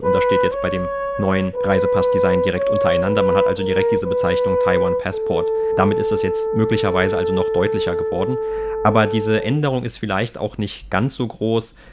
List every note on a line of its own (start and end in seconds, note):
0.02 0.50 B4
0.50 1.52 C#5
1.53 2.54 B4
2.54 3.05 C#5
3.05 3.55 B4
3.56 4.03 A#4
4.03 5.05 B4
5.10 9.66 A4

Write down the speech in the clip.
Und das steht jetzt bei dem neuen Reisepassdesign direkt untereinander. Man hat also direkt diese Bezeichnung Taiwan Passport. Damit ist das jetzt möglicherweise also noch deutlicher geworden. Aber diese Änderung ist vielleicht auch nicht ganz so groß